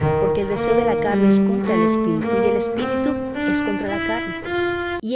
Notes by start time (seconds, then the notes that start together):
0.01 D#3
0.55 A#3
1.10 G3
1.66 A3
2.23 A#3
2.81 C4
3.35 D4
3.87 E4
4.44 F4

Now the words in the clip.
porque el deseo de la carne es contra el Espíritu y el Espíritu es contra la carne. Y